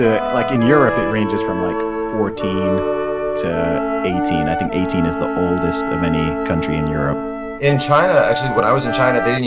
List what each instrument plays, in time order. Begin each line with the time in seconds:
0.00 bassoon G#3, clarinet B3, oboe B4, flute E5
0.54 bassoon E3, clarinet E4, oboe G#4, flute D5
1.13 bassoon A3, oboe A4, flute C#5
2.34 bassoon D3, clarinet F#4, flute D5
3.49 bassoon A3, clarinet C#4, flute E5
4.08 bassoon D4, clarinet D4, flute F#5
4.67 bassoon A3, clarinet C#4, flute E5
7.63 clarinet D4, bassoon D4, flute F#5
8.81 oboe G4, flute E5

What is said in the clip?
uh, like in Europe it ranges from like 14 to 18. I think 18 is the oldest of any country in Europe. In China, actually, when I was in China, they didn't